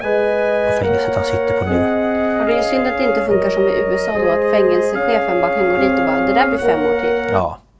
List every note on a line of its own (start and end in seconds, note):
0.00 0.84 G#3
0.00 0.82 B4
0.00 0.85 D#5
0.00 0.82 G#5
0.82 1.66 A#3
0.82 1.64 A#4
0.82 1.66 C#5
0.82 2.46 F#5
1.65 2.48 C4
1.65 3.28 G#4
1.65 2.90 D#5
2.46 3.30 C#4
2.46 3.29 F5
2.91 4.14 C#5
3.28 4.12 F#3
3.28 4.11 A#4
3.28 4.94 D#5
4.14 4.93 G#3
4.14 6.60 G#4
4.14 4.96 C5
4.93 5.76 C#4
4.93 7.40 C#5
4.93 6.58 F5
5.76 6.58 C4
6.58 7.40 A#3
6.58 7.40 A#4
6.58 7.40 F#5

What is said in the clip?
På fängelset han sitter på nu. Ja, det är ju synd att det inte funkar som i USA då att fängelsechefen bara kan gå dit och bara det där blir fem år till. Ja,